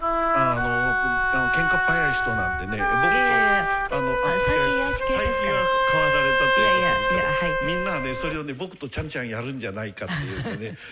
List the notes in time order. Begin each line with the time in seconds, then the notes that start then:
0.00 E4
0.55 F#4
2.78 G4
3.90 B4
4.99 C5